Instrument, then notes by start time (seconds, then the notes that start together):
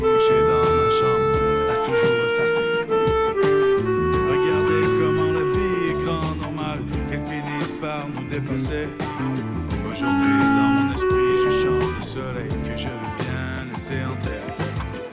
clarinet
0.00 A4
1.89 A#4
2.87 A4
3.34 G4
3.82 F#4
6.18 D4
9.98 C#4
10.97 F#4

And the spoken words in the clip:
couché dans ma chambre, à toujours ressasser. Regardez comment la vie est grande, normale, qu'elle finisse par nous dépasser. Aujourd'hui, dans mon esprit, je chante le soleil que je veux bien laisser entrer.